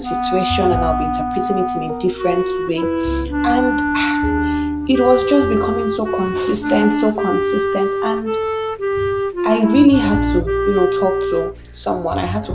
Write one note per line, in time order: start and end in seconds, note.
0.00 2.15 B3
2.15 2.70 F#4
2.73 3.28 E4
3.28 4.91 D4
4.91 6.01 G4
6.01 6.56 F#4
6.59 7.14 D4
7.15 8.22 G4
8.22 8.77 A4
8.78 9.33 G4
9.33 9.59 F4
9.59 9.87 E4
9.89 10.43 D4
10.43 11.53 G4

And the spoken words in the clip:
situation and i'll be interpreting it in a different way. And it was just becoming so consistent so consistent. And i really had to you know talk to someone. I had to